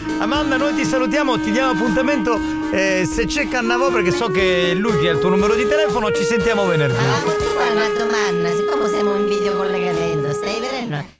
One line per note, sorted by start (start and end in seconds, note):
0.00 3.60 D#4
3.62 4.22 F4
4.23 4.81 F#4
4.81 6.01 G#4
6.01 7.21 A#4
7.21 10.81 G#4